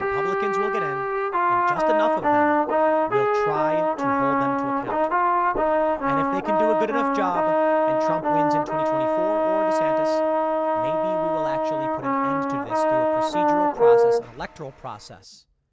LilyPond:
\new Staff \with { instrumentName = "trombone" } { \time 4/4 \tempo 4 = 135 g'2. f'4 | dis'4 d'4 dis'4 gis'4 | dis'4 cis'2 dis'8 f'8~ | f'8 dis'4 cis'4 dis'4 cis'8~ |
cis'8 dis'2 d'4 dis'8~ | dis'1~ | dis'2. cis'4~ | cis'8 dis'4. d'4 ais4 | }